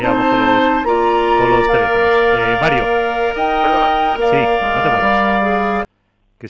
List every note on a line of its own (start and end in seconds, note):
0.00 0.83 C4
0.00 0.85 D#4
0.00 0.87 C5
0.00 0.84 A5
0.83 3.33 A#3
0.83 1.69 F4
0.83 3.34 D5
0.83 1.68 A#5
1.68 5.42 A#4
1.68 3.35 F5
3.34 4.16 D#4
3.34 4.17 D#5
3.34 4.18 G5
4.16 4.57 A#3
4.16 5.85 D5
4.16 5.85 F5
4.60 5.00 G#3
5.00 5.84 G3
5.42 5.84 G#4